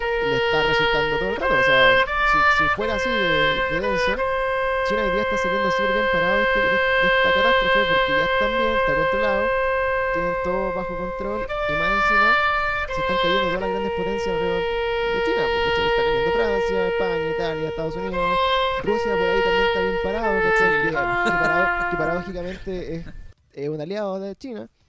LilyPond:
\new Staff \with { instrumentName = "oboe" } { \time 4/4 \tempo 4 = 86 ais'2 c''4 d''4 | c''4. b'8 c''2~ | c''1~ | c''1~ |
c''8 d''2 c''4 ais'8~ | ais'1~ | ais'2 c''4 ais'4~ | ais'4 a'4 f'2 | }